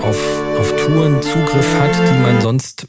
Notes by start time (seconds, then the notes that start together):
0.00 D3 A3 F#4 D5
1.23 D4 A4 F5
1.55 E3
1.84 F3 A3
2.15 G3 B3